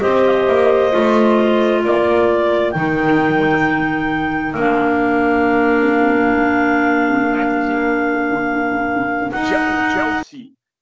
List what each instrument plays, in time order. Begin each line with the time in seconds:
0.00 double bass C4, clarinet G4 D#5, saxophone C5
0.48 double bass A#3
0.91 double bass A3, clarinet F4
1.81 double bass A#3, saxophone A#4, clarinet D5
2.71 double bass D#3, clarinet D#4 G5
4.54 double bass A#3, clarinet D4 F5
9.31 double bass D#4, clarinet D#4 F#5